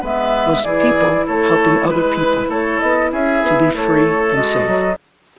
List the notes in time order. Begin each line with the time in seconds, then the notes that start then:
0.00 G#3 B3 B4 E5
0.63 E3 E4 G#4 D5
1.26 A3 A4 C#5
1.83 G#3 B4
1.89 B4
2.48 A3 A4 C#5
2.80 B3 D#5
3.11 C#4 G#4 E5
3.42 B3
3.73 A3 A4 C#5
4.33 G#3 F#4 D#5
4.66 F#3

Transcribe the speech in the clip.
was people helping other people to be free and safe.